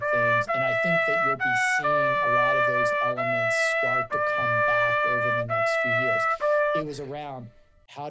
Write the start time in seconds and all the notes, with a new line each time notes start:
0.00 D5
0.47 E5
1.39 F#5
1.83 D5
3.16 E5
4.10 D5
5.49 E5
6.40 D5